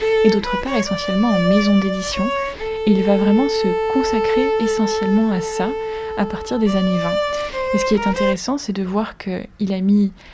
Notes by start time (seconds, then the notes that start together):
0.00 A4
0.43 B4
0.67 C#5
0.86 D5
2.12 C#5
2.58 A4
6.65 D5
7.51 C5
7.96 A#4
8.14 C5